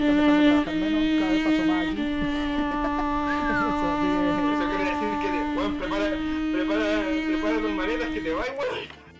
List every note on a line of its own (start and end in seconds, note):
0.00 0.65 D4
0.66 1.95 D#4
1.95 5.82 D4
5.84 8.42 D#4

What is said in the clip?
están dejando trabajar menos, cada vez paso más aquí. Eso, así que... Eso quiere decir que, te, weón, prepara, prepara, prepara tus maletas que te vas, weón.